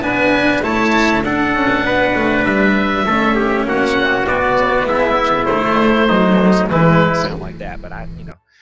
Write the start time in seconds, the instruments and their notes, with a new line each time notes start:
0.00 double bass B3, cello D4, trumpet B4, oboe G#5
0.62 double bass A3, cello E4, trumpet C#5, oboe A5
1.23 double bass D4, cello D4, trumpet A4, oboe F#5
1.54 double bass C#4
1.83 double bass B3, trumpet B4
2.15 double bass A3
2.44 double bass G3, oboe E5
3.05 double bass A3, cello C#4, trumpet A4
3.35 trumpet G4
3.64 double bass A#3, trumpet F#4, oboe F#5
4.26 cello B3, double bass B3, oboe D5
4.86 double bass G#3, trumpet E4, oboe E5
5.45 cello A3, double bass A3, oboe C5
6.09 cello F#3, trumpet D#4
6.69 double bass E3, cello G#3, trumpet E4, oboe B4